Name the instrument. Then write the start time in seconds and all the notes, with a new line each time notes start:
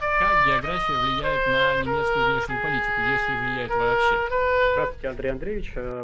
oboe
0.00 D5
0.62 D#5
1.23 C5
1.86 A#4
2.48 G#4
3.68 A#4
4.30 B4